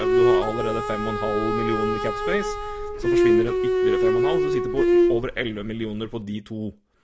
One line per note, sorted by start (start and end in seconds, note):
0.00 0.41 F#4
0.41 3.02 G#4
3.02 3.46 F4
3.47 4.76 F#4
4.76 5.20 F4